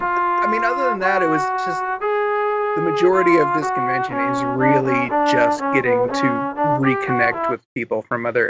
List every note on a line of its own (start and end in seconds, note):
0.00 0.99 F4
1.01 2.00 F#4
2.00 3.12 G#4
3.12 3.62 F4
3.62 4.10 F#4
4.10 4.59 C#4
4.59 4.83 D4
4.83 5.08 C#4
5.09 5.58 D4
5.58 5.83 C#4
5.83 6.08 B3
6.09 6.55 C#4
6.55 6.80 D4
6.83 7.08 G4
7.08 7.33 F#4
7.33 7.55 E4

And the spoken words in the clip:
I mean, other than that, it was just the majority of this convention is really just getting to reconnect with people from other